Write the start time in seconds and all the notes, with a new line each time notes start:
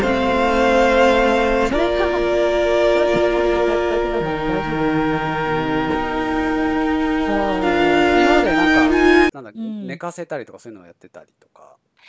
0.00 A3 C4 C5 F5
1.71 A#3 F4 A#4 D5
4.20 D#3 D#4 G5
5.93 D#4
7.61 D4 F4 F5
8.45 D#4 G5
8.89 F4 G#5